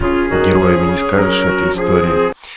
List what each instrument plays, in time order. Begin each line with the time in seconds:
0.00 bassoon C#3, cello C#4, clarinet F4, trumpet G#4
0.29 bassoon D#3, clarinet F#4
0.56 bassoon F3, clarinet G#4
0.85 bassoon C#3
1.16 bassoon F#3, trumpet A#4
1.46 clarinet F#4
1.74 bassoon F3, clarinet G#4, trumpet G#4
2.03 cello C4